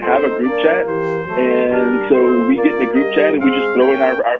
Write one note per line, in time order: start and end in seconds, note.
0.00 0.45 A3
0.00 0.44 C4
0.00 0.21 F4
0.00 0.42 C5
0.22 0.42 D#4
0.42 1.27 A#3
0.42 0.85 A#3
0.42 0.85 D4
0.42 0.84 D5
0.85 1.24 E3
0.85 1.27 G4
0.85 1.71 C5
1.24 1.67 F#3
1.24 1.69 A3
1.24 1.71 A4
1.71 2.13 G3
1.71 2.13 D4
1.71 2.14 G4
1.71 2.12 A#4
2.12 2.55 A3
2.12 2.54 C4
2.12 2.98 F4
2.12 2.55 C5
2.54 3.38 A#3
2.54 2.97 A#3
2.54 2.94 D5
2.94 3.39 G3
2.94 3.41 G4
2.94 3.36 D#5
3.38 3.82 G#3
3.38 3.80 C4
3.38 3.81 G#4
3.38 3.80 F5
3.80 4.23 A#3
3.80 4.23 C#4
3.80 4.23 A#4
3.80 4.23 G5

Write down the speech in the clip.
have a group chat. And so we get in the group chat and we just throw in our, our